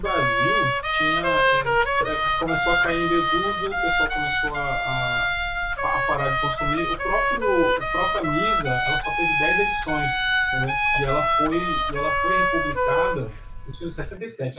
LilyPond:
\new Staff \with { instrumentName = "oboe" } { \time 4/4 \tempo 4 = 146 cis''2 dis''4 c''4 | ais'8 cis''8 dis''4 f''4 dis''4~ | dis''4 f''4 fis''4 f''4~ | f''2 cis''4 dis''4 |
e''8 dis''8 cis''4 b'4 dis''4 | e''4 fis''4 gis''2 | fis''2 gis''4 e''4 | dis''4 cis''2 b'4 | }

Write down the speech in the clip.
Brasil, tinha é, é, começou a cair em desuso, o pessoal começou a, a, a parar de consumir. O próprio, o própria Misa, ela só teve 10 edições, né? e ela foi, e ela foi republicada, isso em 67,